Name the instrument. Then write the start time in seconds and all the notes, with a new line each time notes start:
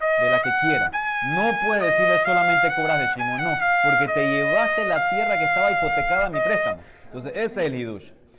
trumpet
0.00 D#5
0.43 F#5
0.92 G#5
1.80 D#5
2.25 F5
2.69 F#5
3.18 G#5
3.38 F#5
3.61 F5
4.07 D#5
4.95 F5
6.32 D#5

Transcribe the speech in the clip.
de la que quiera. No puede decirle solamente cobras de Shimon, no, porque te llevaste la tierra que estaba hipotecada a mi préstamo. Entonces, ese es el Hidush.